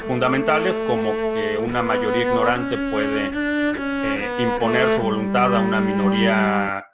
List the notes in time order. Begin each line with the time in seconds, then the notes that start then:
0.00 A3
1.70 B3
2.53 C#4
3.33 D4
3.77 C#4
4.19 B3
4.61 A3
5.00 G3